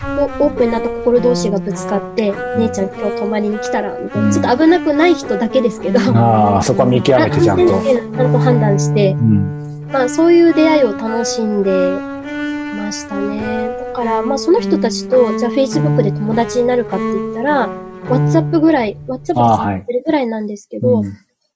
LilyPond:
\new Staff \with { instrumentName = "double bass" } { \time 4/4 \tempo 4 = 103 cis'8 c'8 ais4 f4 fis4 | b4 ais4 b4 cis'4 | d'8 cis'8 b8 a8 g4 a8 g8 | fis8 d8 a4 d2~ |
d4 d'4 cis'4 b4 | cis'4 d'4. cis'8 b4 | a4 g4 a4 d4 | gis4 a4 fis4 d4 | }